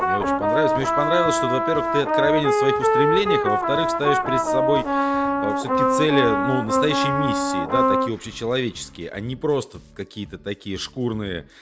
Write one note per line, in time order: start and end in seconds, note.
0.00 0.20 F#4
0.22 0.41 C#4
0.41 0.81 D#4
0.83 2.04 E4
2.05 2.44 D#4
2.44 2.81 G#4
2.81 3.21 A4
3.25 3.45 G#4
3.45 3.62 F#4
3.62 4.03 E4
4.04 4.25 F#4
4.25 4.45 E4
4.45 4.84 D#4
4.84 5.65 C#4
5.67 6.08 C4
6.08 6.67 C#4
6.67 6.87 C4
6.88 7.69 C#4
7.70 8.11 C4